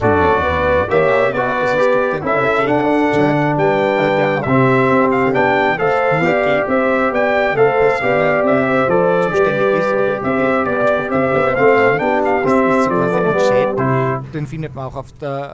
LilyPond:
<<
  \new Staff \with { instrumentName = "trumpet" } { \time 4/4 \tempo 4 = 135 d''2 e''4 d''4~ | d''4 e''4 fis''2 | g''2 e''4. f''8 | g''4 f''2 e''4 |
g''4 f''2 e''4 | d''2. e''4 | d''4 e''4 f''4 g''8 f''8 | e''4 d''2 c''4 | }
  \new Staff \with { instrumentName = "horn" } { \time 4/4 a'4 b'4 cis''4 b'4~ | b'4 a'2. | b'2 g'2~ | g'4 c''4 d''4 c''4 |
d''4 c''4 d''4. c''8~ | c''4 b'2 c''4 | d''4 c''2 g'4~ | g'4 a'4 g'2 | }
  \new Staff \with { instrumentName = "trombone" } { \time 4/4 fis'2 g'4 fis'4 | g'4 e'4 d'2~ | d'2 c'2 | d'4 a'4 g'2~ |
g'4 a'4 g'2 | a'4 g'2.~ | g'2 c'4 d'4 | c'4. b16 a16 b4 e'4 | }
  \new Staff \with { instrumentName = "tuba" } { \time 4/4 d'8 cis'8 b4 ais4 b4~ | b4 cis'4 d'4 d4 | g2 c4 c'4 | b4 a4 b4 c'4 |
b4 a4 b4 c'4 | f4 g2 c'4 | b4 c'8 b8 a4 b4 | c'4 f4 g4 c4 | }
>>